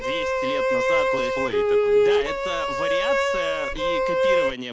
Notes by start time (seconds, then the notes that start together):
0.00 C5
1.50 G#4
2.25 C#5
3.77 C5